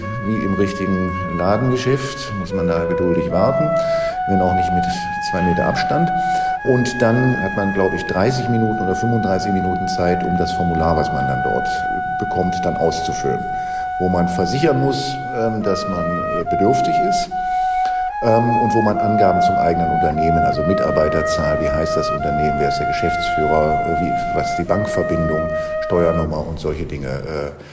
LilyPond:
\new Staff \with { instrumentName = "flute" } { \time 4/4 \tempo 4 = 73 cis''2. b'4 | e''4 fis''4 gis''4 fis''4 | gis''2 fis''2~ | fis''1~ |
fis''2. dis''4 | f''4 fis''4 gis''4 f''4 | fis''8 f''8 dis''2 f''4~ | f''2 dis''2 | }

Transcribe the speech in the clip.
wie im richtigen Ladengeschäft muss man da geduldig warten, wenn auch nicht mit zwei Meter Abstand. Und dann hat man, glaube ich, 30 Minuten oder 35 Minuten Zeit, um das Formular, was man dann dort bekommt, dann auszufüllen. Wo man versichern muss, ähm, dass man äh, bedürftig ist und wo man Angaben zum eigenen Unternehmen, also Mitarbeiterzahl, wie heißt das Unternehmen, wer ist der Geschäftsführer, äh, wie, was ist die Bankverbindung, Steuernummer und solche Dinge äh,